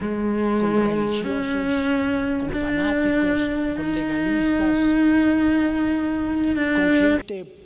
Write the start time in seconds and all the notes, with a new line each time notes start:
0.00 G#3
1.23 C#4
2.52 D4
3.77 D#4
6.55 D4